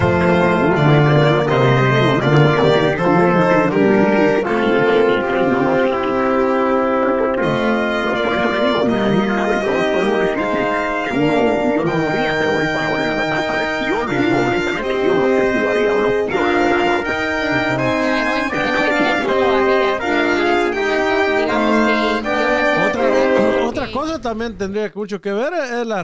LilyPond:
<<
  \new Staff \with { instrumentName = "violin" } { \time 4/4 \tempo 4 = 81 c''4 d''4 dis''4 d''4 | c''4 ais'4 a'4 g'4~ | g'2 dis''4 d''4 | dis''2 f''2 |
g''2. f''4 | dis''2 f''4 g''4 | gis''4 g''8 f''8 dis''4 f''4 | g''4 f''4 g''4 c''4 | }
  \new Staff \with { instrumentName = "trumpet" } { \time 4/4 f'2 c''4 f'8 g'8 | a'4 g'4 f'2 | e'2 f'2 | dis'8 f'8 g'4 c''4 ais'4~ |
ais'1 | c''2 ais'2 | c''4 d''4 c''4 ais'8 gis'8 | g'4 c''4 d''4 g'4 | }
  \new Staff \with { instrumentName = "horn" } { \time 4/4 a4. ais4 a8 ais4 | f'8 dis'8 d'4 c'2~ | c'2. ais4~ | ais4 dis'2 d'4 |
dis'2. f'4 | g'4 gis'4 f'4 dis'4~ | dis'4 d'4 g'4 f'4 | dis'2 d'4 dis'4 | }
  \new Staff \with { instrumentName = "double bass" } { \time 4/4 f4 d4 c4 d8 dis8 | f4 g4 a8 ais8 c'4~ | c'2 a4 ais4 | g4 c'8 ais8 gis4 ais4 |
dis2 dis'4 d'4 | c'2 d'4 dis'8 d'8 | c'4 b4 c'4 d'4 | dis'4 a4 b4 c'4 | }
>>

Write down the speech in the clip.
Pero como uno puede perder la cabeza en ese momento porque no tiene que comer y no tiene dónde vivir, y dice, ay, esta ya tiene tres, no, no, sí, aquí. Es que, por eso le digo, nadie sabe, todos podemos decir que, que uno, yo no lo haría, pero eso a la hora de la batalla, ¿sabes? Yo le digo honestamente, yo no sé si lo haría o no, yo la verdad no lo sé. Sí. Ya, en hoy, en día lo no lo haría, pero en ese momento, digamos que yo me estoy Otra, separando porque- otra cosa también tendría mucho que ver es la